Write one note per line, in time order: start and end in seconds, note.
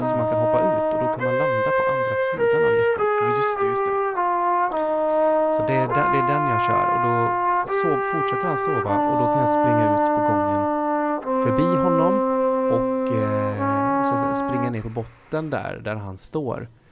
0.00 1.18 D#4
1.19 2.37 C5
2.37 2.96 A#4
2.98 3.57 G#4
3.57 4.16 G4
4.16 4.71 F4
4.71 5.88 D#4
5.90 7.66 F4
7.67 8.85 G4
8.86 11.21 D4
11.22 13.56 C4
13.56 14.73 C#4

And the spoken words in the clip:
som man kan hoppa ut och då kan man landa på andra sidan av jätten. Ja, just det, just det. Så det är, det är den jag kör och då sov, fortsätter han sova och då kan jag springa ut på gången förbi honom och eh, så springa ner på botten där, där han står.